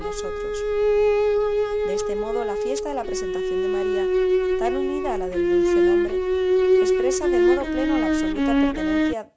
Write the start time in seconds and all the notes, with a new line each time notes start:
0.00 G#4
3.04 F#4
5.33 F4
6.08 F#4
7.21 F4
7.62 D#4
8.35 C#4
8.75 D#4